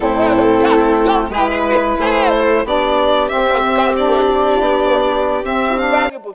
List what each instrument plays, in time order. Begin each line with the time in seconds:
0.00 bassoon A2, saxophone C4, viola E4, violin A4
0.64 bassoon A3
1.29 bassoon G#3, saxophone E4, viola B4, violin B4
1.99 bassoon A3, violin C5
2.29 viola A4
2.64 bassoon B3, saxophone D4, viola G4, violin D5
3.28 saxophone C4, bassoon C4, violin E5
3.96 saxophone D4, violin D5
4.60 bassoon B3
5.43 saxophone C4, bassoon C4, violin E5
5.77 saxophone D4, violin F5